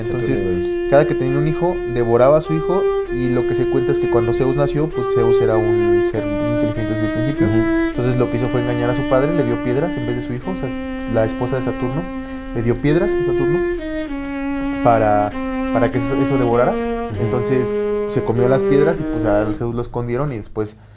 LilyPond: \new Staff \with { instrumentName = "viola" } { \time 4/4 \tempo 4 = 98 f'1 | g'4 f'2. | g'4 f'4 d'4 dis'4 | e'4 d'2.~ |
d'4 c'2.~ | c'4 f'4. dis'8 cis'4~ | cis'4 c'4 cis'4 ais4 | gis2 g4 dis4 | }